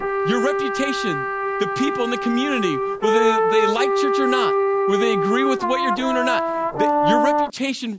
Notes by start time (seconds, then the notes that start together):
0.00 G4
3.01 A4
3.75 G4
5.60 F4
5.98 E4
6.76 D4